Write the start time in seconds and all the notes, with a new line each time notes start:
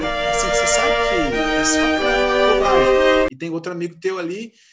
0.00 A#3 A#4 D5 F5
1.31 D#4 D#5 G5
1.97 B3 G4 D5
2.60 C5 D#5
2.67 C4
2.95 D#4